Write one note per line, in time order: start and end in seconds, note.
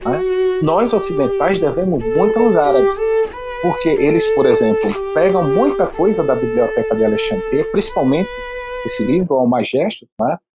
0.02 0.64 F#4
0.64 1.96 G4
2.00 2.64 A4
2.64 2.96 G4
2.96 3.29 A4
3.32 3.96 B4
3.96 4.92 A4
4.92 5.91 G4
5.93 7.89 A4
7.89 9.20 B4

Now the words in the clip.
Né? Nós ocidentais devemos muito aos árabes, porque eles, por exemplo, pegam muita coisa da biblioteca de Alexandria, principalmente esse livro, o Magesto, né?